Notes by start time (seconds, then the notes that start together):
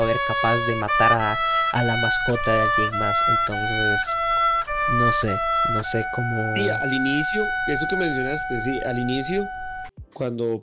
0.00 C#5
0.87 D5
1.18 E5
1.74 F#5
2.34 D5
2.91 E5
3.51 F#5
4.06 E5
4.66 D5
5.26 E5
5.83 F#5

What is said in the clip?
a ver capaz de matar a, la mascota de alguien más. Entonces, no sé, no sé cómo. Al inicio, eso que mencionaste, sí, al inicio, cuando